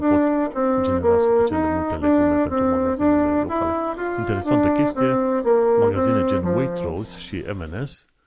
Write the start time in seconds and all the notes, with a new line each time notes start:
0.00 D4
0.54 C4
1.01 A#3
1.50 D#4
2.00 D4
2.49 C4
2.97 D4
3.48 E4
3.96 F4
4.44 D4
4.94 C4
5.44 A#3
5.94 C4
6.42 F3